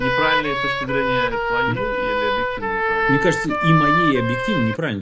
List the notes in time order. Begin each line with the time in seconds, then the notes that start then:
0.00 B4
0.43 C#5
0.87 B4
1.30 A#4
1.75 B4
2.60 A4
3.49 D5
4.14 C5